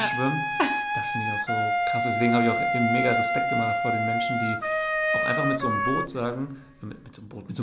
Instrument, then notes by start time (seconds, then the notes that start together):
trumpet
0.00 G#5
1.46 F5
4.61 D#5
5.60 C#5